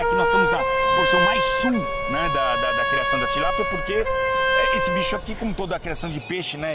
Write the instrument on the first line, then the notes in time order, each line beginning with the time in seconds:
oboe
0.00 A#4
0.57 C5
1.73 C#5
4.04 C5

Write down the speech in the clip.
Aqui nós estamos na porção mais sul né, da, da, da criação da tilápia, porque é, esse bicho aqui, como toda a criação de peixe, né?